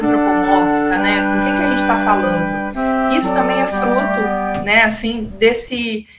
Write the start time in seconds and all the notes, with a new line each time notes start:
0.00 D4 A4 F#5
0.46 D3
0.92 G3 B4 G5
2.73 C4 G4 E5
3.21 F#3 A4 D5
3.69 G3 B3 G4
3.93 A3
4.18 B3